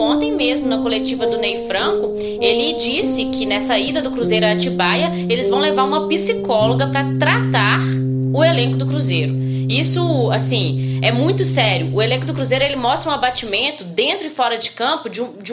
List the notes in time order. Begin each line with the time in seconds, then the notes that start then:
0.00 D4
0.60 C4
1.17 A#3
1.80 G#3
2.37 A#3
3.00 C4
4.20 F3
5.39 G3
6.59 C3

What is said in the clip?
Ontem mesmo, na coletiva do Ney Franco, ele disse que nessa ida do Cruzeiro a Atibaia, eles vão levar uma psicóloga para tratar o elenco do Cruzeiro. Isso, assim, é muito sério. O elenco do Cruzeiro ele mostra um abatimento dentro e fora de campo de, de